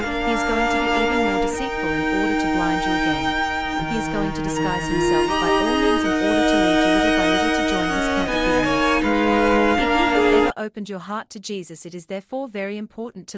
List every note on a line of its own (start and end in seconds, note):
0.00 1.52 A#3
0.00 1.54 D4
0.00 5.27 A#4
0.00 1.50 F5
1.52 3.77 D#4
1.52 4.91 D#4
1.52 4.54 G5
3.79 5.28 D#3
4.54 6.04 A#5
4.91 5.28 F4
5.28 7.89 D#4
5.28 5.64 G4
5.28 8.64 D#5
5.64 6.02 G#4
6.02 8.27 A#4
6.02 8.27 F#5
7.89 8.26 C#4
8.26 8.63 B3
8.26 9.76 D#4
8.26 9.02 G#5
8.64 9.01 A#3
8.64 9.01 C#5
9.02 9.78 G#3
9.02 9.77 B4
9.02 10.50 F5
9.76 10.50 A#3
9.76 10.50 D4
9.76 10.15 A#4
10.15 10.50 G#4